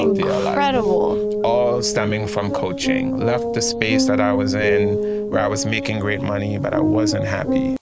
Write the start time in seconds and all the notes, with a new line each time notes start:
0.00 G3
0.74 G#3
2.47 C#4
2.84 C4
3.19 A#3
3.88 C4
4.60 G#3
5.30 C#4
6.73 D#4
7.08 C#4
7.46 C4